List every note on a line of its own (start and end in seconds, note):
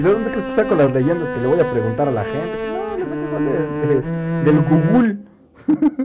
0.00 1.00 C4
1.00 1.98 B3
1.98 2.98 A3
3.02 4.02 D3
4.02 5.02 E3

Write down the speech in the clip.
¿De dónde crees que saco las leyendas que le voy a preguntar a la gente? No, le saco igual de, de del Google.